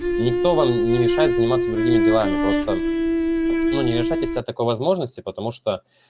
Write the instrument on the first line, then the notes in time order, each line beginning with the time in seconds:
viola
0.00 F4
1.75 E4
2.22 D4
2.67 E4